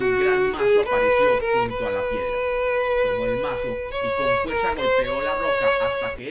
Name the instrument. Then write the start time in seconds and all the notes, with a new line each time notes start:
violin
0.00 F#4
0.58 G#4
0.85 B4
1.40 A#4
1.69 B4
3.91 C#5
4.47 A#4
4.77 C5
5.03 C#5